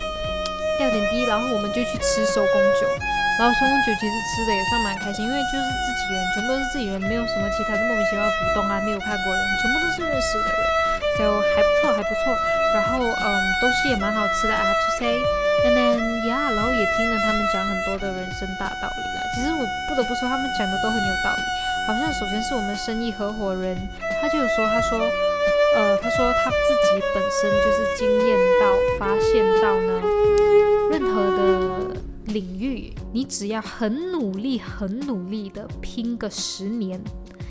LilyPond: \new Staff \with { instrumentName = "violin" } { \time 4/4 \tempo 4 = 60 dis''2 cis''4 gis''4 | ais''4 fis''2 e''4~ | e''4 fis''4 e''4 d''4 | e''4 fis''4 e''4 d''4 |
e''2 fis''2~ | fis''1 | e''4 d''4 e''8 d''8 cis''4 | b'4 a'4 gis'4 fis'4 | }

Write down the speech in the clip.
掉点滴，然后我们就去吃手工酒。然后收工酒其实吃的也算蛮开心，因为就是自己人，全部都是自己人，没有什么其他的莫名其妙股东啊，没有看过人，全部都是认识的人，所以还不错，还不错。然后嗯，东西也蛮好吃的，I have to say，and then yeah，然后也听了他们讲很多的人生大道理啦。其实我不得不说，他们讲的都很有道理。好像首先是我们生意合伙人，他就有说，他说，呃，他说他自己本身就是经验到发现到呢，任何的。领域，你只要很努力、很努力的拼个十年，